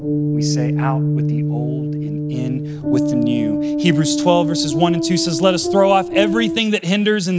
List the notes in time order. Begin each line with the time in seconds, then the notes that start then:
0.00 D3
2.83 D4
4.68 E4
5.63 F4
6.11 E4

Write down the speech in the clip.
We say, out with the old and in with the new. Hebrews 12, verses 1 and 2 says, Let us throw off everything that hinders and